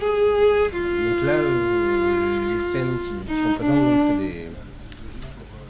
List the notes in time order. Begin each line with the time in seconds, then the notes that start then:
0.00 G#4
0.72 F4
3.27 D#4
3.59 D4